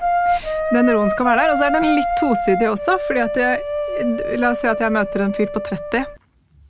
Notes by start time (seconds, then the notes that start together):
0.00 F5
0.42 D#5
1.22 F5
2.71 D5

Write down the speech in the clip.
den roen skal være der. Og så er den litt tosidig også, fordi at jeg, La oss si at jeg møter en fyr på 30.